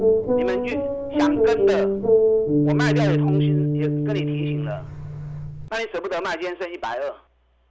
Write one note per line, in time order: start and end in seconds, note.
0.00 0.22 A3
0.27 0.71 B3
0.71 1.13 C#4
1.13 1.35 D4
1.36 1.58 A3
1.58 2.02 G3
2.03 2.46 A3
2.46 4.67 D3